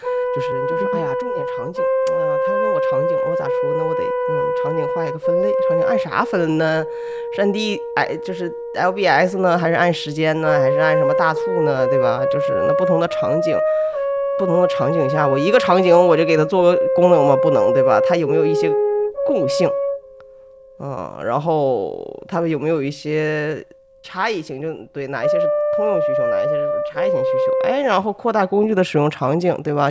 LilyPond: \new Staff \with { instrumentName = "horn" } { \time 4/4 \tempo 4 = 69 b'2 c''2 | b'2 c''4 ais'4~ | ais'1 | c''4 ais'8 c''8 cis''4 dis''4 |
cis''2. c''4~ | c''4 gis'4 cis''4 c''4~ | c''1~ | c''4 d''2 c''4 | }